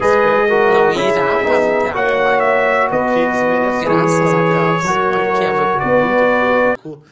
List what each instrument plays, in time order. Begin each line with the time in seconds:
0.00 tuba G#3, trombone G#4, horn B4, trumpet D#5
0.48 trombone F#4, horn A#4
0.94 tuba C#4, trombone E4, horn G#4, trumpet E5
1.43 tuba B3, trombone D#4
1.93 tuba A#3, trombone F#4, horn C#5, trumpet F#5
2.39 trumpet E5
2.91 tuba B3, horn B4, trumpet D#5
3.84 tuba E3, trombone G#4, trumpet C#5
4.82 tuba F#3, trombone F#4, horn A#4
5.79 tuba B3, horn B4, trumpet D5